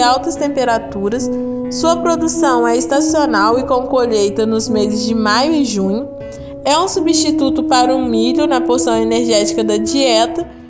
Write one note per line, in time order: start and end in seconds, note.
0.00 1.15 C#4
1.18 2.32 B3
2.32 2.90 E4
2.91 3.48 D#4
3.51 4.66 C#4
4.66 5.80 B3
5.80 6.95 C#4
6.95 8.09 D#4
8.09 10.40 E4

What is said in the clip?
altas temperaturas. Sua produção é estacional e com colheita nos meses de maio e junho. É um substituto para o milho na porção energética da dieta,